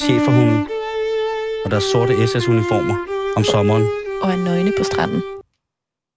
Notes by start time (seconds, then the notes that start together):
0.00 D4
0.67 A4
1.72 G4
2.39 F4
3.07 G4
3.40 G#4
4.05 G4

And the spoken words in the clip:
cheferhunde og deres sorte SS-uniformer om sommeren. Og er nøgne på stranden.